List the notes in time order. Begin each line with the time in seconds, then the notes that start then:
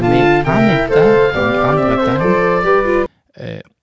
0.00 D3 F4 F5 A5
0.44 C3 A#4 E5 G5
0.69 E4
0.88 A3 A4 C5 F5
1.33 B3 G4 D5
1.76 C4 E5
1.97 A4 C5
2.07 A#4
2.19 F3 A4 D5
2.63 G3 G4 B4
2.85 F4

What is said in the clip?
Mais en même temps, en Grande-Bretagne, euh,